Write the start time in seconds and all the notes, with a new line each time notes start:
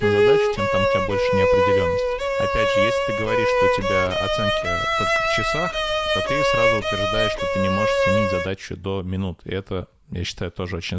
0.00 G#4
0.56 C#5
1.09 B4
2.18 C#5
3.26 B4
3.81 C#5
4.11 D#5
4.64 E5
5.72 D#5
6.26 C#5
6.81 D#5
7.38 C#5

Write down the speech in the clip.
на задачу, тем там у тебя больше неопределенности. Опять же, если ты говоришь, что у тебя оценки только в часах, то ты сразу утверждаешь, что ты не можешь ценить задачу до минут, и это, я считаю, тоже очень